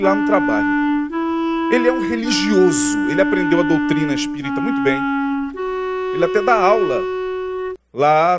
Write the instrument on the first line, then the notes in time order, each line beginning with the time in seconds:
clarinet
0.00 D4
1.09 E4
2.21 D4
4.40 C#4
5.53 F#4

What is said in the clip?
lá no trabalho. Ele é um religioso, ele aprendeu a doutrina espírita muito bem. Ele até dá aula lá